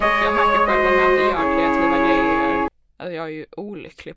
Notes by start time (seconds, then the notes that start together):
0.00 G#3 G#4 C#5 D#5
0.33 C#5
0.65 F#4 C5 D#5
1.35 C#3 E4 G#4 C#5